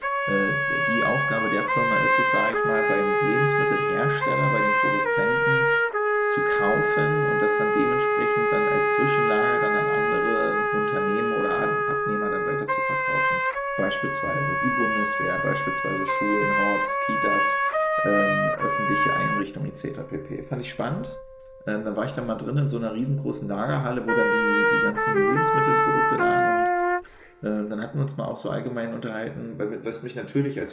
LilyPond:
\new Staff \with { instrumentName = "trumpet" } { \time 4/4 \tempo 4 = 71 cis''2 c''4 gis'4~ | gis'4 c''4 ais'4 gis'4~ | gis'1~ | gis'2. c''4 |
cis''2. c''4 | cis''4 dis''4 cis''4 c''4~ | c''1~ | c''8 ais'4 a'16 g'16 a'4 f'4 | }